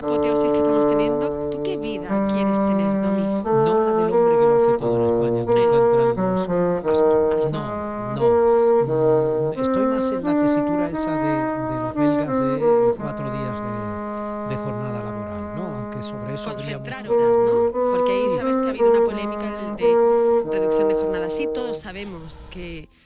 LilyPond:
\new Staff \with { instrumentName = "bassoon" } { \time 4/4 \tempo 4 = 88 d2. g4~ | g4 a4 ais4 ais,4 | ais4 fis8 f8 dis4 gis4 | ais4 dis4 c'4 d'4 |
dis'4. d'8 c'8 ais8 gis4~ | gis1~ | gis4 ais4 b4 c'8 ais8 | gis4 ais4 dis2 | }